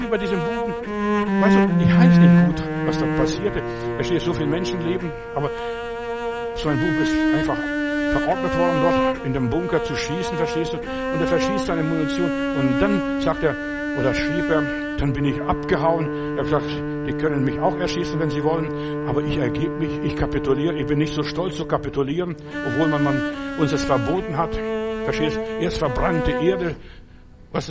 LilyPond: \new Staff \with { instrumentName = "cello" } { \time 4/4 \tempo 4 = 72 ais4 gis8 g8 f4 dis4 | ais,2 ais2 | dis'4 d'4 c'4 ais4~ | ais4 c'4 cis'2 |
d'2 d2~ | d1~ | d2. d'4 | cis'4 a2 b4 | }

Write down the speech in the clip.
wie bei diesem Buben. Weißt du, ich weiß nicht gut, was dort passierte. Da steht so viel Menschenleben, aber so ein Bub ist einfach verordnet worden, dort in dem Bunker zu schießen, verstehst du? Und er verschießt seine Munition. Und dann sagt er, oder schrieb er, dann bin ich abgehauen. Er hat gesagt, die können mich auch erschießen, wenn sie wollen, aber ich ergebe mich, ich kapituliere. Ich bin nicht so stolz zu kapitulieren, obwohl man, man uns es verboten hat. Verstehst? Erst verbrannte Erde, was